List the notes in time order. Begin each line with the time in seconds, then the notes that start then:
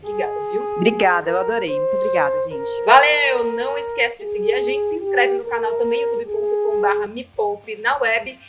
0.02 G#4
1.25 A#4
1.67 C5
2.50 A#4
4.19 G#4
5.00 G4
5.43 A#4
6.25 G#4